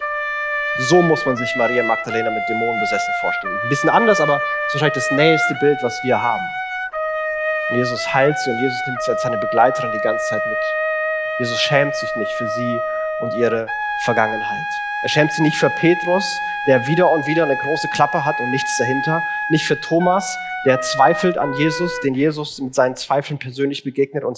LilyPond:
\new Staff \with { instrumentName = "trumpet" } { \time 4/4 \tempo 4 = 87 d''2 e''4 f''4~ | f''4 d''2 dis''8 f''8 | fis''2 dis''4. e''8 | fis''4 dis''2.~ |
dis''2.~ dis''8. gis''16~ | gis''1~ | gis''1~ | gis''4 fis''4 dis''4 b'4 | }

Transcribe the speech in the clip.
So muss man sich Maria Magdalena mit Dämonen besessen vorstellen. Ein bisschen anders, aber so wahrscheinlich das nächste Bild, was wir haben. Und Jesus heilt sie und Jesus nimmt sie als seine Begleiterin die ganze Zeit mit. Jesus schämt sich nicht für sie und ihre Vergangenheit. Er schämt sich nicht für Petrus, der wieder und wieder eine große Klappe hat und nichts dahinter. Nicht für Thomas, der zweifelt an Jesus, den Jesus mit seinen Zweifeln persönlich begegnet und